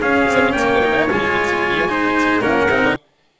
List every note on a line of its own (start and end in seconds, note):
0.00 0.81 C#4
0.00 0.27 C#4
0.00 0.54 G#4
0.00 0.52 F5
0.27 0.54 C4
0.52 1.09 A#3
0.52 1.90 C#5
0.52 1.06 G5
0.82 1.09 D#4
1.10 2.41 G#3
1.10 1.88 F4
1.10 2.42 G#5
1.88 2.41 D#4
1.88 2.41 C5
2.41 2.68 A#3
2.41 2.68 C#4
2.41 2.95 A#4
2.41 2.95 F#5
2.69 2.95 C4
2.69 2.96 D#4